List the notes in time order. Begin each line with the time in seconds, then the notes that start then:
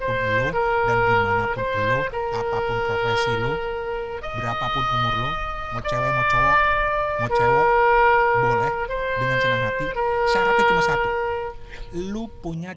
0.00 C5
0.53 A#4
1.56 C5
2.12 A#4
4.21 D#5
5.84 D5
7.29 A#4
8.88 C5
9.95 A#4